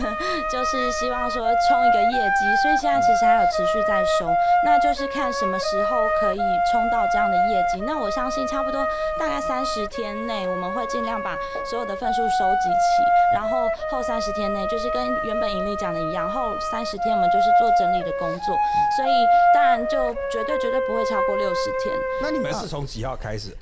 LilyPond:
\new Staff \with { instrumentName = "flute" } { \time 4/4 \tempo 4 = 85 dis''2 f''4 g''4 | f''4 dis''4 f''4 cis''4 | dis''4 f''2 dis''4~ | dis''2 cis''2~ |
cis''4 fis''4 f''4 e''8 dis''8~ | dis''1 | f''4. cis''8 gis''4 f''4 | dis''8 cis''8 c''2. | }